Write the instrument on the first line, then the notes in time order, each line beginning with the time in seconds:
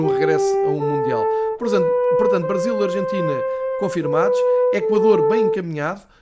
horn
0.01 G4
0.78 A4
1.61 B4
2.40 C5
4.01 B4
4.78 A4